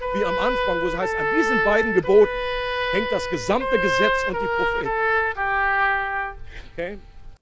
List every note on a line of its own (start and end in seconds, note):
0.00 1.00 B4
1.00 2.02 A4
2.03 3.56 B4
3.59 4.33 C5
4.33 4.84 A#4
4.84 5.35 A4
5.35 6.37 G4